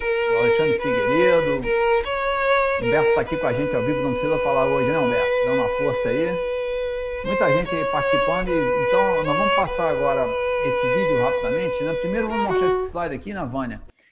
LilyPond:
\new Staff \with { instrumentName = "violin" } { \time 4/4 \tempo 4 = 149 ais'2 b'2 | ais'4 cis''2 ais'4 | b'1~ | b'1~ |
b'2 c''4 cis''4~ | cis''4 b'2 cis''4 | b'1~ | b'2~ b'8 ais'8 fis'4 | }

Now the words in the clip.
Alexandre Figueiredo, Humberto está aqui com a gente ao vivo, não precisa falar hoje, né, Humberto? Dando uma força aí. Muita gente aí participando, e, então nós vamos passar agora esse vídeo rapidamente. Né? Primeiro vamos mostrar esse slide aqui, né, Vânia,